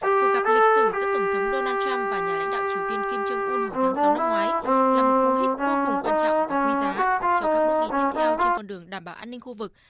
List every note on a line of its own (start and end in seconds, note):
0.03 0.44 G4
0.44 0.91 A4
0.93 3.72 G4
3.73 3.95 C4
3.95 4.17 D4
4.17 4.63 E4
4.65 5.57 C4
5.57 6.04 C#4
6.05 6.49 D#4
6.49 6.95 C#4
6.97 7.21 F#4
7.21 7.42 F4
7.42 7.89 D#4
7.91 8.14 C#4
8.15 8.38 D#4
8.38 8.58 F4